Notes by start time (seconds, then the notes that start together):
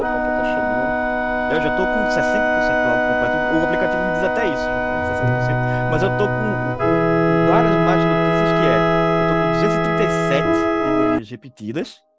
0.00 B3 D#4 B4 F#5
5.21 B2
6.78 E3 G#4 E5
10.44 E4
10.80 D#4